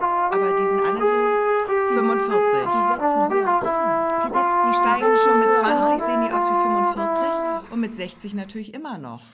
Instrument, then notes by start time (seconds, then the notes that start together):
trombone
0.00 F4
0.31 G4
0.99 G#4
1.68 G4
2.30 G#4
2.65 F4
2.98 D4
3.30 G4
3.45 F4
3.64 E4
4.33 F4
5.00 A4
5.66 D4
5.98 E4
6.31 F4
6.96 E4